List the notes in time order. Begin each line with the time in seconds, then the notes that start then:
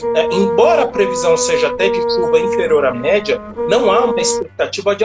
0.00 A#3
0.91 B3
1.77 A#3
2.66 G#3
3.55 A#3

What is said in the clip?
Né? Embora a previsão seja até de chuva inferior à média, não há uma expectativa de